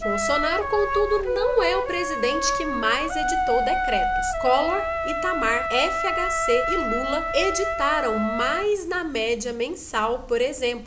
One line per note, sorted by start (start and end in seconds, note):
0.01 0.60 E5
0.60 1.22 C#5
1.24 1.85 B4
1.85 3.09 C#5
3.09 4.32 F#5
4.32 8.65 E5